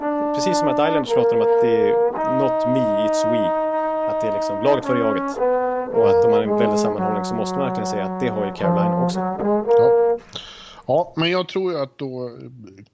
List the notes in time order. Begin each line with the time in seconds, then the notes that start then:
0.00 D4
1.05 A#3
2.16 D#4
4.83 C#4
5.38 B3
5.90 A#3
6.43 G#3
6.96 F#3
8.61 F3
9.12 F#3
9.40 G#3
9.64 A#3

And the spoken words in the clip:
precis som att Islanders pratar om att det är not me, it's we. Att det är liksom laget för jaget. Och mm. att om man är en väldigt sammanhållning så måste man verkligen säga att det har ju Carolina också. Ja, ja men jag tror ju att då